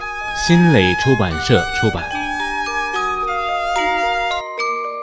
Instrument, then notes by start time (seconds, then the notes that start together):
violin
0.00 G#5
1.31 F#5
1.97 G#5
3.27 F5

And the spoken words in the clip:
新蕾出版社出版。